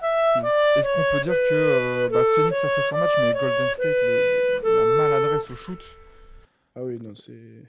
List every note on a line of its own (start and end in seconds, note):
0.00 0.42 E5
0.42 0.83 D5
0.83 1.24 C#5
1.27 2.10 B4
2.10 2.50 A4
2.50 2.92 C#5
2.92 3.33 D5
3.34 3.75 C#5
3.78 4.61 B4
4.62 5.45 A4